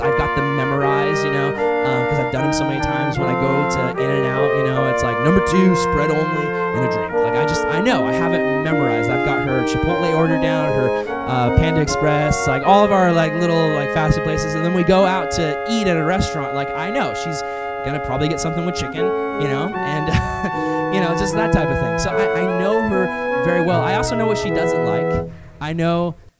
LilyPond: <<
  \new Staff \with { instrumentName = "trumpet" } { \time 4/4 \tempo 4 = 76 d''4 dis''4 f''4 g''4 | f''4 dis''4 d''4 c''4~ | c''4 ais'4 dis''4 f''4 | g''4 gis''4 fis''4 f''4 |
dis''2. f''4~ | f''1 | fis''4 a''2 gis''4 | fis''8 gis''16 a''16 gis''4 fis''8 e''4. | }
  \new Staff \with { instrumentName = "horn" } { \time 4/4 ais'1 | a'4 ais'8 c''8 d''8 ais'4. | a'4 ais'8 a'8 g'4 f'4 | ais'4 c''4 ais'4 gis'8 ais'8 |
c''2. cis''4~ | cis''1~ | cis''2 b'2 | cis''4 b'4 a'8 gis'4. | }
  \new Staff \with { instrumentName = "trombone" } { \time 4/4 f'4 g'4 d'4 dis'8 d'8 | c'4 g'4 f'2~ | f'8 dis'8 d'4 dis'4 ais'8 gis'8 | g'8 f'8 dis'4 cis'8 dis'8 f'8 fis'8 |
gis'1~ | gis'1 | cis'4 fis'2 e'4~ | e'4. cis'8 dis'4 b4 | }
  \new Staff \with { instrumentName = "tuba" } { \time 4/4 ais4 g4 ais4 dis4 | f4 g8 a8 ais4 f4~ | f4 ais4 c'4 d'4 | dis'8 cis'8 c'8 gis8 ais8 c'8 cis'4 |
gis2. cis'4~ | cis'1 | a8 gis8 fis4 dis4 e4 | a4 b4 b,4 e4 | }
>>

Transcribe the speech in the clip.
I've got them memorized, you know, because um, I've done them so many times. When I go to In-N-Out, you know, it's like number two, spread only, and a drink. Like I just I know I haven't memorized. I've got her Chipotle order down, her uh, Panda Express, like all of our like little like fast food places, and then we go out to eat at a restaurant. Like I know she's gonna probably get something with chicken, you know, and you know, just that type of thing. So I, I know her very well. I also know what she doesn't like. I know